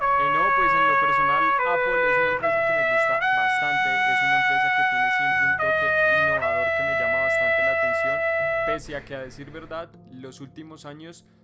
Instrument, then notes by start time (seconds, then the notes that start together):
trumpet
0.00 C#5
1.59 B4
2.42 E5
3.20 F#5
5.59 D#5
6.40 E5